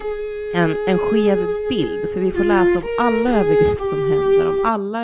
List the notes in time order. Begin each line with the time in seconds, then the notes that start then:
0.00 G#4
2.34 F4
2.82 A#4
3.29 G#4
3.78 G4